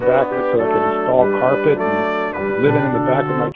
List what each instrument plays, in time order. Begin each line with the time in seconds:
0.00 trombone B3, tuba B3, horn D4, trumpet F#4
0.31 trumpet G4
0.57 tuba F#3, trombone A3, trumpet A4
1.15 trombone G3, tuba G3, trumpet B4
1.74 tuba F#3, trombone A3, trumpet D5
2.32 trombone G3, tuba G3, trumpet B4
2.63 tuba B2, trombone D4, horn G4
2.91 tuba D3, horn F#4, trumpet A4
3.25 trombone C4